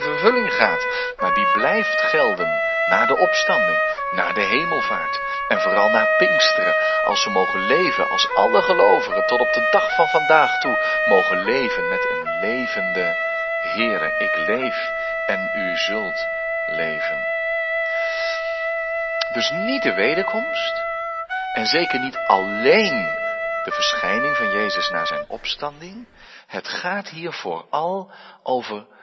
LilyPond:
\new Staff \with { instrumentName = "trumpet" } { \time 4/4 \tempo 4 = 76 b'4. cis''8 dis''4 e''4 | dis''4 cis''2 dis''4~ | dis''4 cis''4. b'4 dis''8~ | dis''8 fis''4 dis''4 b'4 e''8~ |
e''4. dis''4 e''4.~ | e''1~ | e''2. fis''4 | e''2 d''2 | }